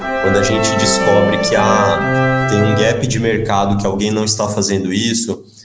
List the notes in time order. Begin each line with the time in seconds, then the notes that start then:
0.00 C4 G4 E5
0.24 B3
0.52 A3 A4
0.78 G3
0.99 F3 D5
1.50 G3 B3 G4
1.98 C3 C4 E5
2.49 B3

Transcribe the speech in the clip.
Quando a gente descobre que ah, tem um gap de mercado que alguém não está fazendo isso,